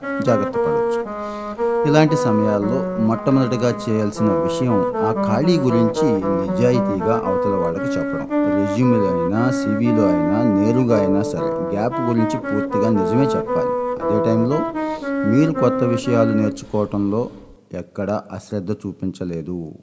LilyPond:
\new Staff \with { instrumentName = "bassoon" } { \time 4/4 \tempo 4 = 116 cis'8 c'8 ais4 gis4 ais4 | b4 fis4 gis2 | e4 b8 a8 g8 fis8 e8 dis8 | e8 fis8 g8 a8 b4 cis'4 |
d'4 b4 cis'4 d'4~ | d'4 d4 e4 e'8 dis'8 | cis'8 b8 a4 b4 e4 | e'8 dis'8 cis'4 c'4 cis'4 | }